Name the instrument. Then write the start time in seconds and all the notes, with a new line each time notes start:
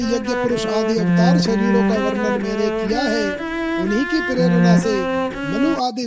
cello
0.01 C4
0.25 B3
0.49 A3
0.96 F3
1.46 G3
1.94 C4
2.15 B3
2.41 A3
2.90 D4
3.38 E4
3.86 F4
4.37 F3
4.82 C4
5.34 C#4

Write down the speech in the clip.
यज्ञ पुरुष आदि अवतार शरीरों का वर्णन मैंने किया है, उन्हीं की प्रेरणा से मनु आदि